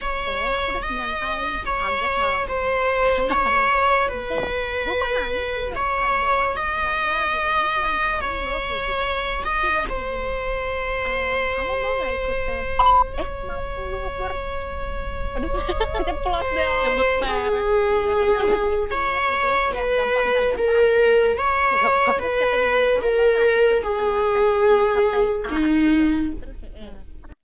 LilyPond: \new Staff \with { instrumentName = "viola" } { \time 4/4 \tempo 4 = 73 cis''4 dis''4 cis''4 c''4 | cis''4 b'2 cis''4 | dis''2 cis''4. dis''8 | c''1 |
cis''1 | c''4 gis'2 cis''4 | b'4 ais'4 cis''4 b'4 | ais'4 gis'2 dis'4 | }